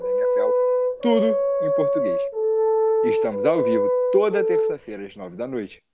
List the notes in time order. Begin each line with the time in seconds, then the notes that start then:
0.00 B4
0.99 C#5
2.32 A4
3.30 B4
4.29 A4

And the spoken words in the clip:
da NFL, tudo em português. Estamos ao vivo toda terça-feira às nove da noite,